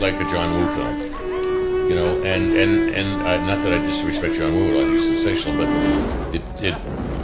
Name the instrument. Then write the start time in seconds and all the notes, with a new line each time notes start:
viola
0.00 D4
1.20 F#4
2.34 E4
2.95 D4
4.25 E4
5.45 D4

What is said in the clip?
like a John Woo film. You know, and and and uh, not that I disrespect John Woo, I think he's sensational, but it it